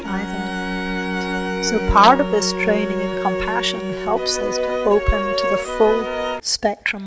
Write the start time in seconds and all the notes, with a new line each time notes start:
0.00 F#3 C#4 A#4 F#5
1.91 C#5
2.29 F#4
4.15 B3 B4 D#5
4.90 A#3 C#5
5.64 B3 B4 D#5
6.03 A#4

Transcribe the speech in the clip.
either. So, part of this training in compassion helps us to open to the full spectrum